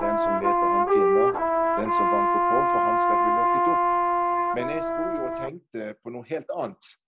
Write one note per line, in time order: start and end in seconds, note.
0.00 0.43 E4
0.43 0.86 F4
0.86 1.33 G4
1.37 1.83 E4
1.84 4.57 F4
4.57 5.49 E4